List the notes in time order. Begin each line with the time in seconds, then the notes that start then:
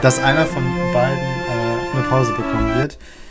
0.00 C4 E4 C5 G5
0.49 F3 F4 A5
1.44 F4
1.91 D4 D5
2.38 C#4 E4 E5
2.66 G5